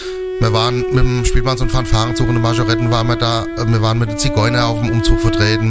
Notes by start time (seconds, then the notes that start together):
0.00 F#4
1.60 E4
4.05 D4
4.85 E4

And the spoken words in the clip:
Wir waren mit dem Spielmanns- und Fanfarenzug und den Majoretten waren wir da. Wir waren mit den Zigeuner auf dem Umzug vertreten.